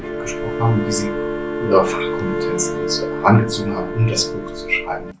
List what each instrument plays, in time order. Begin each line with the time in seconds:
0.00 cello D3, viola A3, violin F4 D5